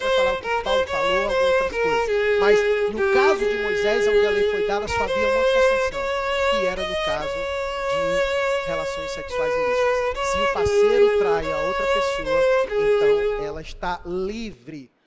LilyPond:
\new Staff \with { instrumentName = "violin" } { \time 4/4 \tempo 4 = 142 c''4 ais'8 c''8 cis''4 c''4 | ais'4 gis'2 g'4 | gis'2.~ gis'8 ais'8 | c''2 cis''2 |
dis''4 cis''2.~ | cis''2 b'2 | cis''4 gis'2 cis''4~ | cis''4 c''4 gis'2 | }